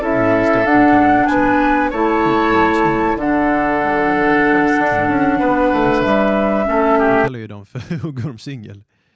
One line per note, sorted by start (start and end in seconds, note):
0.00 0.63 C#4
0.00 0.64 E4
0.00 1.27 A4
0.00 0.66 E5
0.64 1.27 D4
0.64 1.93 D4
0.64 1.26 F#5
1.26 1.91 B3
1.26 1.90 B4
1.26 1.89 G#5
1.90 3.15 A3
1.90 3.19 E4
1.90 3.16 C#5
1.90 3.18 A5
3.15 4.73 D3
3.15 6.64 D4
3.15 5.38 A4
3.15 6.02 F#5
4.79 5.08 D4
5.08 5.39 C#4
5.38 5.72 B3
5.38 6.65 B4
5.72 6.04 A3
6.02 6.67 G3
6.02 7.28 E5
6.64 7.28 A3
6.64 7.27 C#4
6.64 6.98 A4
6.98 7.28 G4